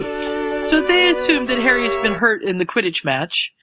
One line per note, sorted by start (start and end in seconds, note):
0.00 0.73 D4
0.00 1.45 F#4
0.00 0.74 A4
0.00 1.46 D5
0.73 1.46 B3
0.73 1.46 B4
1.45 2.19 A#3
1.45 2.18 G4
1.45 2.19 C#5
1.45 2.19 E5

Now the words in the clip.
So they assume that Harry's been hurt in the Quidditch match.